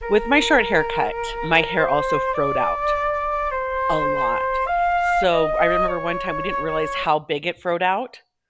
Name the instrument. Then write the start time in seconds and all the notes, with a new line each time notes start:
flute
0.01 A#4
1.77 C5
2.34 D5
3.51 C5
4.66 F5
5.30 D#5
5.88 C#5